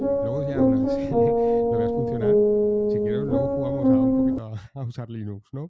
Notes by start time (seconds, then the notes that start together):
0.00 C#4
0.57 C4
0.83 C#4
1.12 A#3
2.20 G#3
3.31 C#4
3.82 C4